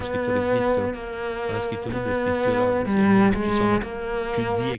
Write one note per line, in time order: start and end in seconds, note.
0.00 0.94 B3
0.94 1.89 A#3
1.93 2.85 B3
2.85 3.33 G3
3.34 3.81 G#3
3.82 4.75 A#3